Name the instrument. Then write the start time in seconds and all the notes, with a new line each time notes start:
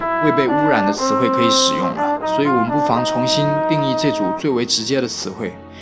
trombone
0.00 E4
0.47 D4
0.98 C4
1.95 D4
2.21 D#4
2.45 F4
2.68 D4
2.94 D#4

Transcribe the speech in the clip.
未被污染的词汇可以使用了，所以我们不妨重新定义这组最为直接的词汇，